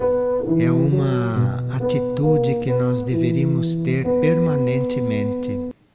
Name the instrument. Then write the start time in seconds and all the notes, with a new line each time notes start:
tuba
0.00 B3
0.46 E3
0.90 F#3
1.35 B2
1.80 B3
2.22 A#3
2.67 B3
3.11 E3
4.04 B3